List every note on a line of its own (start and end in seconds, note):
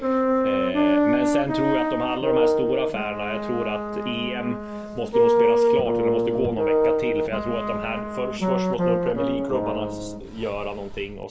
0.00 0.73 C4
0.73 1.46 D4
1.47 2.21 D#4
2.21 2.93 D#3
2.93 5.12 G#3
5.12 5.83 A#3
5.83 6.55 A#2
6.55 7.28 D#3
7.31 8.39 G#3
8.39 8.76 F#3
8.77 9.13 F3
9.13 9.49 C#3
9.49 10.22 G#2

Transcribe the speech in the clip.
Eh, men sen tror jag att de alla de här stora affärerna, jag tror att EM måste nog spelas klart eller måste gå någon vecka till. För jag tror att de här först, först måste nog Premier League-klubbarna göra någonting och